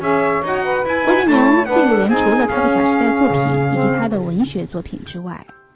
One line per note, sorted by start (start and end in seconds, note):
0.00 0.41 C#4
0.00 0.42 G#4
0.00 0.62 C#5
0.00 0.43 E5
0.43 0.84 D#4
0.43 0.83 F#4
0.43 0.87 F#5
0.62 1.24 B4
0.83 1.01 E4
0.83 1.26 E4
0.83 1.27 G#5
1.01 1.22 D#4
1.25 1.65 A3
1.25 1.66 E4
1.25 1.66 C#5
1.25 1.65 A5
1.65 2.06 B3
1.65 2.08 D4
1.65 1.87 B4
1.65 2.06 F#5
1.87 2.06 A4
2.06 2.48 C4
2.06 2.47 D#4
2.06 4.11 G#4
2.06 2.48 G#5
2.47 3.70 C#4
2.47 3.30 C#4
2.47 4.12 F5
3.30 4.12 C#3
3.71 4.12 C4